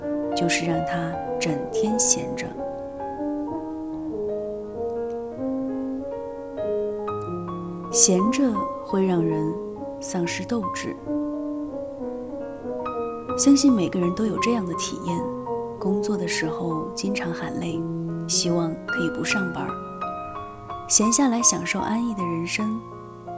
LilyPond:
\new Staff \with { instrumentName = "tuba" } { \time 4/4 \tempo 4 = 95 d'4 cis'4 b8. a16 b4 | cis'4 d'8 dis'4 gis4 ais8~ | ais8 c'4 cis'4 gis4 f8~ | f8 ais8 c'8 cis'4 gis4 cis'8~ |
cis'4. d'4 cis'8 b8 cis'8 | b8 ais8 b8 cis'4 fis4. | b8 ais8 gis4 ais4 b4 | e4 fis4 b4 fis4 | }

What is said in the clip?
就是让他整天闲着。”闲着会让人丧失斗志。相信每个人都有这样的体验：工作的时候经常喊累，希望可以不上班，闲下来享受安逸的人生。